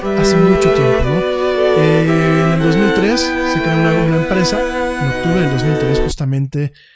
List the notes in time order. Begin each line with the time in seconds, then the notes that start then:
0.00 G3 G4 B4 E5
0.55 A3
1.02 B3 F#4 D5
1.55 A4
2.06 C4 E4 G4 E5
2.59 A4 F#5
3.06 B3 B4 G5
3.58 A3
4.09 B3 F#5
5.08 B2 D#4
5.60 A4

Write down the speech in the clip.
hace mucho tiempo, ¿no? Eh, en el 2003 se crea una, empresa, en octubre del 2003 justamente